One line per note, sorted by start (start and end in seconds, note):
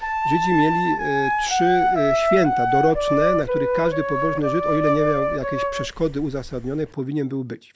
0.00 0.98 A5
0.98 1.47 G#5
1.48 1.95 F#5
1.95 2.44 E5
2.44 2.93 F#5
2.94 3.43 D5
3.46 3.91 B4
3.91 4.40 C#5
4.42 5.40 D5
5.40 5.89 C#5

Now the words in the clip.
Żydzi mieli y, trzy y, święta doroczne, na których każdy pobożny Żyd, o ile nie miał jakiejś przeszkody uzasadnionej, powinien był być.